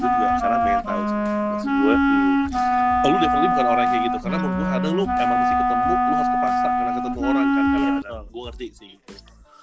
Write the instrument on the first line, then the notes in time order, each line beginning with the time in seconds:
clarinet
0.00 B3
0.39 A#3
0.84 G#3
1.64 C#4
2.51 B3
4.23 F#3
5.05 B3
7.18 C#4